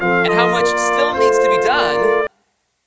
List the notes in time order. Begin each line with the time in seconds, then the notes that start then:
0.00 F3 C4 A4 F5
0.27 F4 D#5
0.55 A#3 A#4 D5
1.12 A3 C5
1.68 A#3 A#4 D5
1.99 A3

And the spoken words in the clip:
and how much still needs to be done,